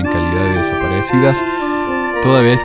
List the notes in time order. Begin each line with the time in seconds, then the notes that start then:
0.00 D4 F4 D5 A5
0.54 E4 G4 G5
0.80 C5
1.07 F4 A5
1.36 E4
1.59 D4 D5
1.86 C4
2.13 A#3 A#5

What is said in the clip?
en calidad de desaparecidas, toda vez